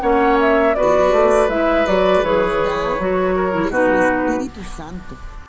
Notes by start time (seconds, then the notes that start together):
0.00 A#3 C#4 C#5 F#5
0.40 E5
0.74 B3 F#4 B4 D5
1.11 A3
1.48 G#3 E4 E5
1.86 F#3 F#4 D5
2.22 E3 G#4 C#5
2.99 F#3 F#4
3.35 A#4
3.51 E4
3.69 B2 D#4 F#4 B4